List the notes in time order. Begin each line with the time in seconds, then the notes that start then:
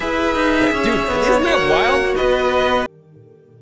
0.00 E4 G#4 B4 E5
0.34 D#4
0.72 C#4 C#5
1.07 B3
1.41 A#3 F#4 F#5
2.15 B3 B4 D#5